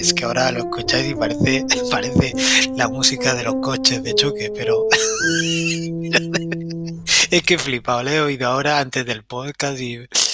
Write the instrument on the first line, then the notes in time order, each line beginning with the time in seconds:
tuba
0.00 F3
0.56 F4
0.86 E4
1.15 D4
1.42 C4
1.72 B3
2.32 C4
3.16 B3
3.46 C4
4.06 G#3
4.62 A3
5.20 E3